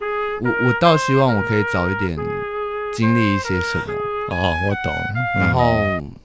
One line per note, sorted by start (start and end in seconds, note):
0.00 0.43 G#4
0.44 0.83 A#4
0.83 1.26 C5
1.27 2.13 A#4
2.16 3.01 G#4
3.01 3.44 C5
3.44 3.87 A#4
3.87 4.30 G#4
4.30 4.70 G#5
4.70 5.13 F#5
5.14 5.57 F5
5.58 6.00 D#5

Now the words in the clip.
我我倒希望我可以早一点经历一些什么，哦，我懂，嗯然后